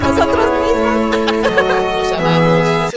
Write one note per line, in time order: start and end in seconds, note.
0.00 0.35 C#4
0.00 1.46 E4
0.00 0.74 G#4
0.00 1.44 C#5
0.36 0.73 B3
0.73 1.46 A3
0.73 2.21 A4
1.44 2.19 F#3
1.44 2.17 D#5
1.51 2.18 F#4
2.17 2.91 E3
2.17 2.91 B3
2.17 2.91 G#4
2.17 2.91 E5